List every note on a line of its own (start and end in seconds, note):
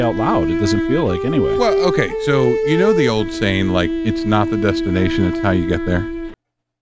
0.00 1.05 E4
1.07 2.09 G4
2.09 3.14 A4
3.17 6.33 E4